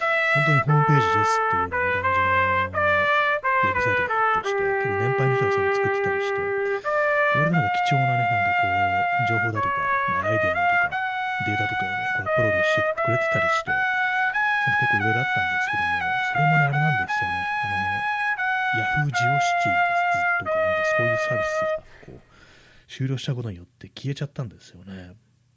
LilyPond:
\new Staff \with { instrumentName = "trumpet" } { \time 4/4 \tempo 4 = 88 e''4 a'4. b'8 c''4 | d''4 c''8 b'8 a'8 g'4.~ | g'2 d''4 f''4~ | f''2 cis''4 dis''8 f''8 |
fis''2 dis''4 e''4 | fis''4 gis''4 fis''4 gis''8 fis''8 | f''8 fis''8 gis''2 fis''4 | f''2 dis''2 | }